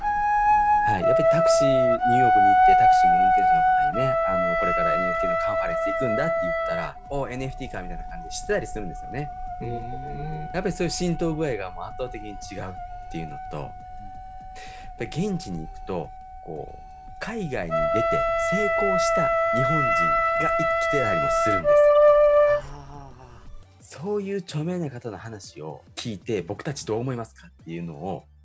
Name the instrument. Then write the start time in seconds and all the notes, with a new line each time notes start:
flute
0.00 G#5
0.99 E5
1.96 F#5
3.93 E5
6.88 F#5
17.69 E5
21.63 D5